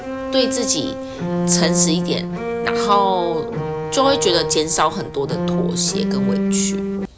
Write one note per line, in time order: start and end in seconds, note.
0.00 1.18 C4
1.19 2.36 F3
2.36 3.53 A#3
3.55 5.29 D#3
5.29 5.88 F3
5.91 7.05 G3